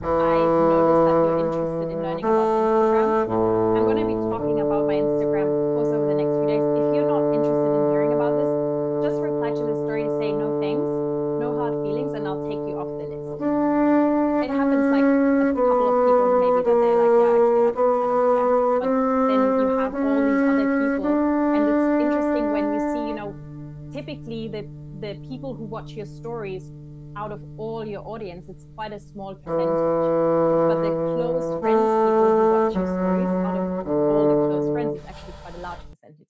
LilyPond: \new Staff \with { instrumentName = "bassoon" } { \time 4/4 \tempo 4 = 55 e2 a4 a,4 | d1~ | d1~ | d16 d'4 cis'4 b4 ais8.~ |
ais16 b4 c'4 cis'4 d'8.~ | d'4~ d'16 d2~ d8.~ | d2. e4~ | e4 a4 fis4 d4 | }